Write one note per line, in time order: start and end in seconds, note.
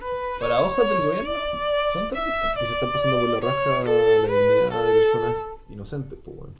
0.00 0.40 B4
0.40 1.25 C#5
1.25 2.11 D5
2.14 2.55 E5
2.55 3.41 D5
3.41 3.84 C#5
3.86 4.28 A4
4.28 4.70 B4
4.70 5.55 A4